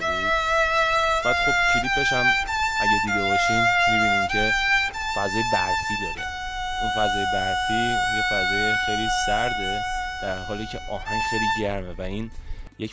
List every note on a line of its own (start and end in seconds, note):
0.00 1.22 E5
1.22 1.83 F5
1.83 2.44 G5
2.47 3.07 A5
3.07 4.29 F5
4.29 4.90 G5
4.93 6.16 A5
6.17 11.05 F#5
11.05 11.66 A5